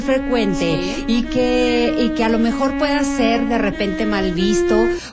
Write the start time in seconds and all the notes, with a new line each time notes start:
0.00 C#4
1.24 D#4
2.48 C#4
3.72 D#4
4.38 F4